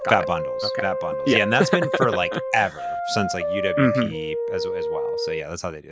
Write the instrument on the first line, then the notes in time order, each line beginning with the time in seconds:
horn
0.00 C5
2.75 F5
3.39 D5
4.10 A#4